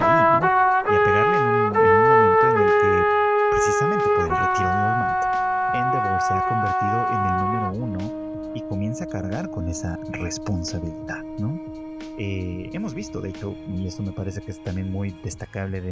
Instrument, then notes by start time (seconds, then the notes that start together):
trombone
0.00 E4
0.42 F#4
0.85 G#4
1.74 A4
2.55 G#4
4.29 F#4
7.71 D#4